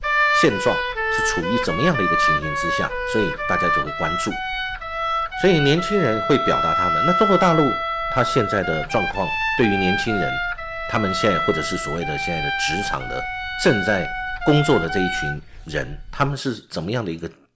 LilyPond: \new Staff \with { instrumentName = "oboe" } { \time 4/4 \tempo 4 = 125 d''4 b'4 a'4 b'8 cis''8 | d''4 cis''4 b'4 d''4 | e''4 fis''4 e''4 fis''4 | e''1~ |
e''2 f''8 g''8 a''4 | g''4 f''4 e''2~ | e''4 g''2 fis''4~ | fis''2 f''4 fis''4 | }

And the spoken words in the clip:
现状是处于怎么样的一个情形之下，所以大家就会关注。所以年轻人会表达他们。那中国大陆他现在的状况，对于年轻人，他们现在或者是所谓的现在的职场的正在工作的这一群人，他们是怎么样的一个